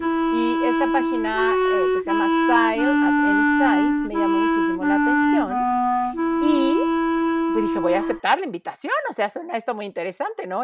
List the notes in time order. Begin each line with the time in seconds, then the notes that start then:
0.00 E4
1.33 F#4
2.05 E4
2.74 D4
4.10 E4
4.78 D4
5.45 B3
6.13 E4